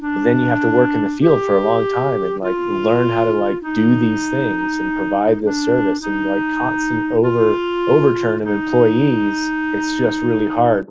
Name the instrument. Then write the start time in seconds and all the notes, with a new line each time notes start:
clarinet
0.00 D4
1.20 G4
2.41 F4
3.61 D#4
5.42 D4
6.00 D#4
7.21 F4
8.42 D#4